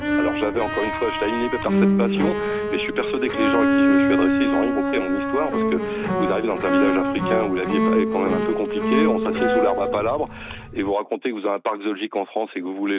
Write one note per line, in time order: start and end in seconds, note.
0.00 0.55 D4
0.57 1.65 D#4
1.65 2.20 G3
2.21 3.32 G#3
3.33 5.52 C#4
5.52 5.77 A3
5.77 6.05 G#3
6.07 6.62 F#3
6.62 7.17 C#4
7.18 7.69 F#3
7.69 8.24 A3
8.28 8.81 G#3
8.81 9.36 A3
9.37 9.92 B3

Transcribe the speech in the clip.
alors j'avais encore une fois, j'étais animé par cette passion, mais je suis persuadé que les gens à qui je me suis adressé, ils ont rien compris à mon histoire, parce que vous arrivez dans un village africain où la vie est quand même un peu compliquée. On s'assied sous l'arbre à palabre, et vous racontez que vous avez un parc zoologique en France et que vous voulez